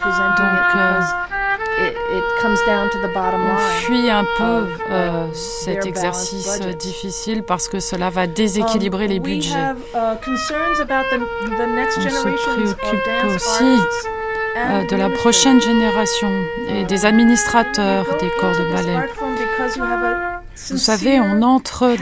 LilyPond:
\new Staff \with { instrumentName = "oboe" } { \time 4/4 \tempo 4 = 94 f'2 g'8 a'8 ais'4~ | ais'4 a'4 ais'4. a'8 | ais'1~ | ais'1 |
dis''8 d''8 c''8 ais'8 a'4 ais'4 | c''4 ais'4 a'4 ais'4~ | ais'2~ ais'8 gis'4. | ais'2 a'4 f'4 | }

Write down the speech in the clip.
Donc, euh, on fuit un peu uh, cet exercice difficile parce que cela va déséquilibrer les um, budgets. Uh, on se préoccupe aussi euh, de la prochaine génération et des administrateurs des corps de ballet. Vous savez, on entre